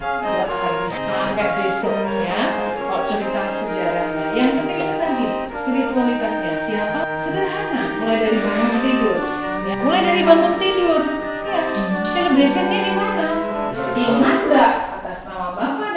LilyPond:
<<
  \new Staff \with { instrumentName = "clarinet" } { \time 4/4 \tempo 4 = 131 f''8 dis''8 cis''4 dis''4 f''4 | dis''8 cis''8 c''4 cis''4 c''4 | ais'2. dis''4 | f''4 g''2.~ |
g''2 ais''4 a''4~ | a''8 ais''2.~ ais''8~ | ais''4 a''2 g''4~ | g''4 e''4 f''4 e''8 d''8 | }
  \new Staff \with { instrumentName = "flute" } { \time 4/4 gis'4 ais'4 gis'2 | ais'4 gis'4. g'8 gis'4~ | gis'4 g'8 f'8 g'2 | ais'1~ |
ais'2 d''4 dis''4 | d''1 | dis''2 d''4 b'4~ | b'2 a'4 g'4 | }
  \new Staff \with { instrumentName = "trombone" } { \time 4/4 cis'8 dis'8 f'4 dis'4 cis'4 | ais4 dis'4 cis'4 dis'4~ | dis'1 | d'4 dis'2.~ |
dis'4 g'2. | fis'4 g'2.~ | g'2 fis'4 d'4~ | d'4 e'8 d'8 c'4 e'4 | }
  \new Staff \with { instrumentName = "cello" } { \time 4/4 cis'8 c'8 ais4 c'4 cis'4 | g4 gis4 ais4 c'8 cis'8 | dis'2 dis4 c'4 | ais4 dis'2 dis4~ |
dis4 dis'4 d'4 c'4 | d'4 g2 ais4 | dis'8 d'8 c'4 d'4 g4~ | g4 gis4 a8 b8 c'8 b8 | }
>>